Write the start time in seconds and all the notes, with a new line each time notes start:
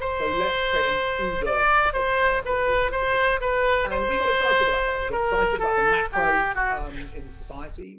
0.00 C5
1.45 D5
1.93 C5
2.45 B4
2.91 C5
3.40 B4
3.90 C5
5.12 A#4
5.59 A4
6.12 G4
6.55 F#4